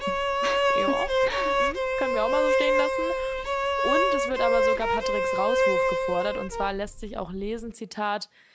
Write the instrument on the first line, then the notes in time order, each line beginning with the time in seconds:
violin
0.00 C#5
1.08 C5
1.30 C#5
1.74 C5
3.44 C#5
4.35 C5
4.80 A#4
5.00 C5
6.49 A#4